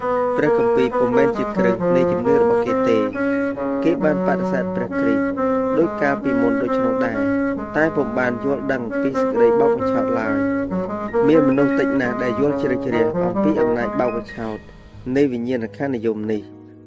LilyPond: \new Staff \with { instrumentName = "bassoon" } { \time 4/4 \tempo 4 = 135 b4 ais4 b8 ais8 gis8 fis8 | f4 ais4 c'4 cis'4 | cis4 fis2 cis'4 | c'4 gis4 cis'4 c'4 |
cis'4 gis2. | cis'8 c'8 ais4 c'4 cis'4 | fis8 gis8 ais8 c'8 cis'4 gis4 | cis4 dis8 f8 g8 dis8 gis4 | }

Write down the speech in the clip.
ព្រះគម្ពីរពុំមែនជាគ្រឹះនៃជំនឿរបស់គេទេគេបានបដិសេធព្រះគ្រីស្ទដោយកាលពីមុនដូច្នោះដែរតែពុំបានយល់ដឹងពីសេចក្តីបោកបញ្ឆោតឡើយមានមនុស្សតិចណាស់ដែលយល់ជ្រៅជ្រះអំពីអំណាចបោកបញ្ឆោតនៃវិញ្ញាណក្ខន្ធនិយមនេះ